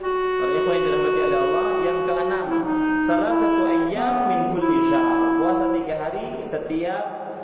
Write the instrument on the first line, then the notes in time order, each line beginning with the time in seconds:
clarinet
0.00 F#4
2.46 E4
2.62 D#4
3.25 E4
3.92 B3
4.57 E4